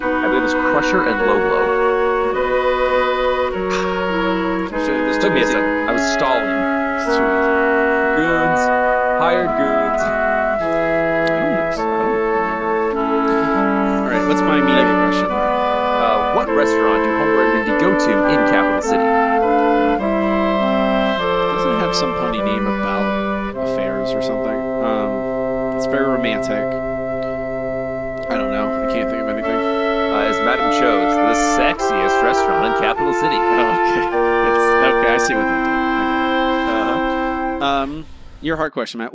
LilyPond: <<
  \new Staff \with { instrumentName = "flute" } { \time 4/4 \tempo 4 = 51 b'4 cis''4 dis''4 cis''4 | b'4 e''2 dis''4 | e''2 cis''4 a'4 | d''2 c''4 d''4 |
f''4 e''4 d''2 | e''1~ | e''2 f''4 g''4 | a''4 g''2. | }
  \new Staff \with { instrumentName = "oboe" } { \time 4/4 fis'2 b'4 ais'4 | gis'2 fis'2 | e'8 fis'8 gis'4 a'4 e'4 | a'4 b'4 a'4. g'8 |
a'8 b'8 c''2 b'4 | c''1~ | c''4 e''4. d''8 c''8 ais'8 | a'4 d''4 c''2 | }
  \new Staff \with { instrumentName = "clarinet" } { \time 4/4 dis'4 fis'2~ fis'8 e'8 | dis'4 cis'2 b4~ | b4 e'2 cis'4 | d'4 b4 e'4 d'4 |
c'8 d'8 e'8 c'8 a'4 g'4~ | g'1~ | g'4 a'2 g'4 | f'2 e'2 | }
  \new Staff \with { instrumentName = "bassoon" } { \time 4/4 b4 ais4 b4 fis4 | gis4 cis'4 ais4 b4 | gis4 e4 a4. g8 | fis4 gis4 a4 b4 |
a4 g4 f4 g4 | c1 | c'4 cis'4 d'4 e'4 | f'4 ais4 c'2 | }
>>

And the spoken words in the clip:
I believe it's Crusher and Low Blow. You're right. Dang it. Shouldn't- This Took too me easy. a second. I was stalling. It's too easy. Goons. Hired goons. I don't. Ex- I don't remember. All right, what's my medium Anyway. question, Matt? Uh, what restaurant do Homer and Mindy go to in Capital City? Oh, doesn't it have some punny name about affairs or something? Um, it's very romantic. I don't know. I can't think of anything. Uh, is Madame Chao's the sexiest restaurant in Capital City? Okay, it's okay. I see what they did. I get it. Uh huh. Um, your hard question, Matt.